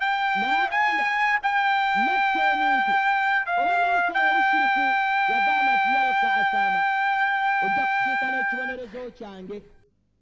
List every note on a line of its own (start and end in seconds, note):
0.00 0.69 G5
0.70 1.39 G#5
1.43 3.45 G5
3.45 4.13 F5
4.13 8.79 G5